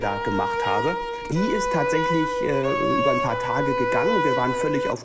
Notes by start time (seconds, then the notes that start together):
0.00 A#4
1.34 B4
2.63 C#5
3.29 B4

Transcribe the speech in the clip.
da gemacht habe. Die ist tatsächlich äh, über ein paar Tage gegangen und wir waren völlig auf